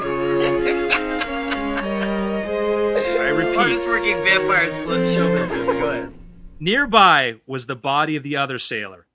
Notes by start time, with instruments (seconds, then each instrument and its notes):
0.00 cello C#3, viola F4, violin G#4 C#5
0.59 cello C#4, violin F5
0.92 cello C4, viola D#4
1.21 cello A#3, viola C#4, violin C#5
1.55 cello G#3
1.80 cello G3, viola A#4, violin D#5
2.44 cello G#3, viola G#4, violin C5
3.03 cello A3, viola F4, violin F5
3.65 cello A#3, violin A#4 C#5
4.27 cello D#3, viola F#4
4.56 viola D#4
4.85 cello F3, viola C4, violin A4 C5
5.16 viola C#4
5.32 viola D#4
5.47 cello A#2, viola C#4, violin F4 A#4